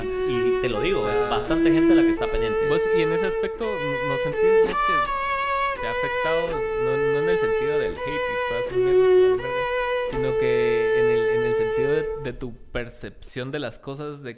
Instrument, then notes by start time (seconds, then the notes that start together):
viola
0.00 F#4
0.73 G#4
1.48 E4
2.17 A4
3.62 B4
4.33 A4
4.72 D5
5.05 C#5
5.76 B4
6.51 A4
7.96 B4
8.70 F#4
9.38 B4
10.11 A4